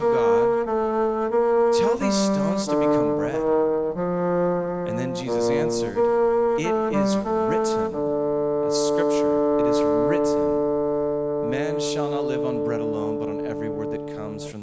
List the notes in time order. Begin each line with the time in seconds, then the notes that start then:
0.00 A#3
0.65 A3
1.30 A#3
2.00 G3
2.65 D3
3.30 D#3
3.94 F3
5.24 A#2
5.94 A#3
6.62 A3
6.91 G3
7.23 A3
7.91 D3